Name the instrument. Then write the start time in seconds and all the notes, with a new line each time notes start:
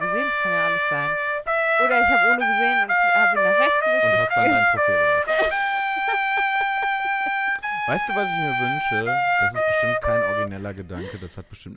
trumpet
0.00 D5
1.46 E5
1.90 F5
2.40 G5
2.88 F5
3.35 D5
3.81 D#5
4.30 F5
4.76 D5
5.26 D#5
5.50 G5
7.61 G#5
8.09 G5
9.05 F5
9.55 D#5
10.03 D5